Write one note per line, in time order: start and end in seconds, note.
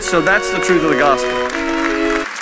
0.00 0.75 A#3
0.00 1.51 F#4
0.00 1.12 C#5
0.00 0.76 F#5
0.76 1.51 B3
0.76 1.51 D#5
1.12 1.50 B4
1.51 2.25 C#4
1.51 2.25 E4
1.51 1.88 A#4
1.51 2.25 E5
1.88 2.25 G#4